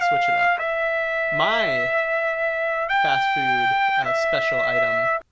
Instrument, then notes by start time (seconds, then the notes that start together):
trumpet
0.00 F5
0.58 E5
2.88 G5
4.04 E5